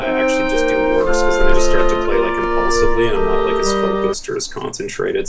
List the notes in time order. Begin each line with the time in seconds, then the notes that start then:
0.00 C4 D#4 C5 G5
0.51 A#3
1.03 A3 F4 F5
1.55 D#5
2.08 A#3 A#4 D5
3.12 A3 G4 D#5
3.62 G3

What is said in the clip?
I actually just do worse because then I just start to play like impulsively and I'm not like as focused or as concentrated.